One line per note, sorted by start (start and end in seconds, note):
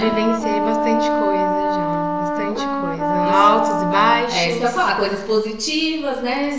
0.00 0.40 E4
0.40 2.55 D4
2.56 2.97 C#4
2.97 4.26 D4